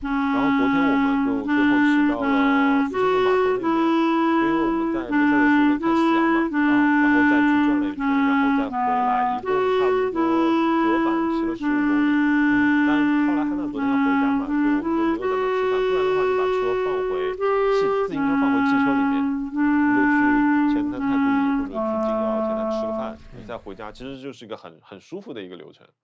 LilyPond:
\new Staff \with { instrumentName = "clarinet" } { \time 4/4 \tempo 4 = 83 cis'2 d'4 cis'4 | fis'4 e'2 d'4 | e'4 d'2 cis'4 | b4 fis'4 e'2 |
d'2. cis'4 | d'8 e'8 fis'2. | g'4 cis'2 d'4~ | d'4 cis'4 a2 | }